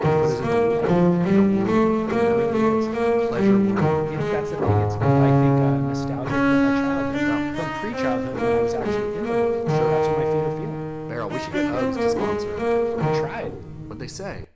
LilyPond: \new Staff \with { instrumentName = "double bass" } { \time 4/4 \tempo 4 = 143 dis4 ais4 f4 g4 | a4 ais4 a4 ais4 | g4 dis4 gis4 gis,4 | cis2. cis'4~ |
cis'4 d'4 dis'4 c'4 | ais4 gis4 ais4 dis4~ | dis2. dis'8 d'8 | c'8 ais8 gis4 ais4 dis4 | }